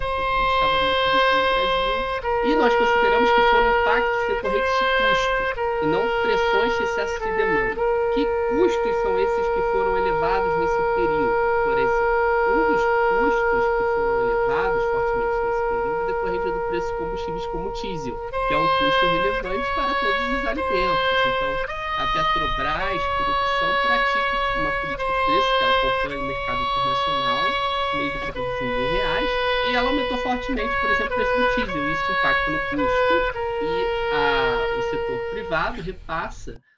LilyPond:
\new Staff \with { instrumentName = "oboe" } { \time 4/4 \tempo 4 = 54 c''2 ais'2 | c''4 ais'4. a'8 ais'4~ | ais'1~ | ais'1~ |
ais'8 c''4 cis''4 c''4 dis''8~ | dis''8 cis''2 c''4 cis''8~ | cis''4. b'2 cis''8 | b'8 cis''4 b'8 ais'2 | }